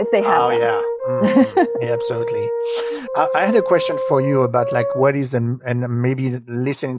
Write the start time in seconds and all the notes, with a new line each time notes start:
0.00 A#4
0.99 C5
1.51 A#4
3.04 C5
4.53 C#5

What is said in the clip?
if they have. Oh them. yeah, mm-hmm. yeah, absolutely. I, I, had a question for you about like what is the and maybe listening